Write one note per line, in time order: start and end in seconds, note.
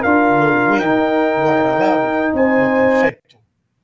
0.00 0.78 D4
0.00 0.80 F4
0.00 2.31 A#4
0.00 0.79 F5
0.78 2.32 D#4
0.78 3.09 D#4
0.78 2.33 G5
2.33 3.09 C4
2.33 3.09 C5
2.33 3.09 G#5